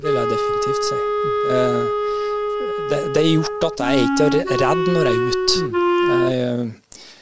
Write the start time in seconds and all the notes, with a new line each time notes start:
0.02 G#4
3.79 C#4
4.43 F#4
5.70 F4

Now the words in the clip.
vil jeg definitivt si. Det, det, det er gjort at jeg ikke er redd når jeg er ute. Jeg,